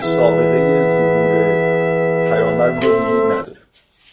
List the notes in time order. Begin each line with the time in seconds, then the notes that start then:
0.00 E3 B3 G#4 E5
2.78 A3 C4 A4